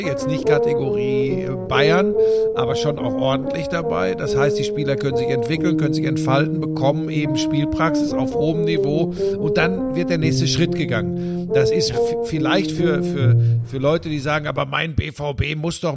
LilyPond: \new Staff \with { instrumentName = "tuba" } { \time 4/4 \tempo 4 = 141 cis'8 c'8 ais4 gis4 fis4 | gis4 a4 ais4 c'4 | cis'4 ais4 gis2 | ais4 dis2.~ |
dis4 dis'4. d'8 c'8 ais8 | gis8 g8 f8 g8 gis8 ais8 c'4 | c4 f2 a4 | ais4 dis4 f4 ais,4 | }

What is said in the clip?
Jetzt nicht Kategorie äh, Bayern, aber schon auch ordentlich dabei. Das heißt, die Spieler können sich entwickeln, können sich entfalten, bekommen eben Spielpraxis auf hohem Niveau und dann wird der nächste Schritt gegangen. Das ist f- vielleicht für, für, für Leute, die sagen, aber mein BVB muss doch